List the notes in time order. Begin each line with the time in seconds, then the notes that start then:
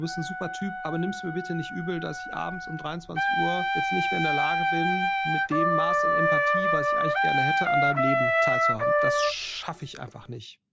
0.00 F#5
3.15 G5
5.50 D5
7.14 G5
7.66 F5
7.95 E5
8.79 D5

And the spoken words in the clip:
bist ein super Typ, aber nimm's mir bitte nicht übel, dass ich abends um 23 Uhr jetzt nicht mehr in der Lage bin, mit dem Maß an Empathie, was ich eigentlich gerne hätte, an deinem Leben teilzuhaben. Das schaffe ich einfach nicht.